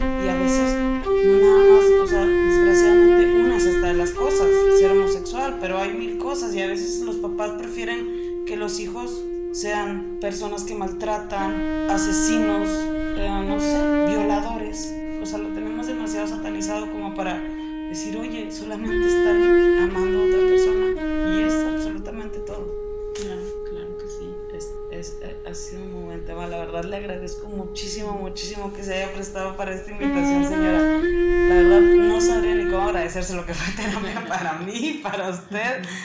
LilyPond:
\new Staff \with { instrumentName = "viola" } { \time 4/4 \tempo 4 = 58 c'4 g'4 f'2 | g'4 f'2.~ | f'2. dis'4~ | dis'4 d'4 dis'2~ |
dis'2~ dis'16 f'4 fis'8.~ | fis'16 dis'4 gis'2~ gis'8.~ | gis'1~ | gis'4 cis'8 dis'8 f'2 | }